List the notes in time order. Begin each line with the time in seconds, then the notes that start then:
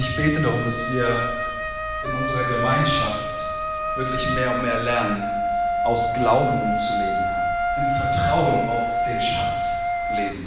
0.00 D#5
2.04 D5
3.10 D#5
5.19 F5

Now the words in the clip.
ich bete darum, dass wir in unserer Gemeinschaft wirklich mehr und mehr lernen, aus Glauben zu leben, Herr. Im Vertrauen auf den Schatz leben,